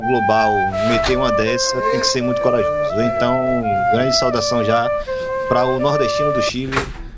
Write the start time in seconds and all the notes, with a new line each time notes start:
0.00 G5
0.71 E5
1.08 D5
1.45 C5
2.20 D5
2.89 E5
3.62 F5
3.95 E5
4.31 D5
5.06 C5
5.78 D5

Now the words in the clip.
global, meter uma dessa tem que ser muito corajoso. Então, grande saudação já para o nordestino do Chile,